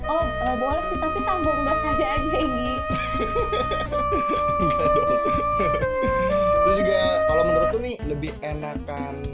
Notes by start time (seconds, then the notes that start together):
0.02 D#5
3.90 D5
5.81 C5
6.29 D5
6.75 D#5